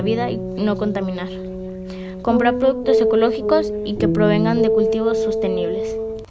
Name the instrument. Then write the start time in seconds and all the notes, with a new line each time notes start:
tuba
0.00 F#3
2.28 B3
2.84 A3
3.39 G#3
3.98 E3
4.54 A3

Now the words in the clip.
vida y no contaminar. Compra productos ecológicos y que provengan de cultivos sostenibles.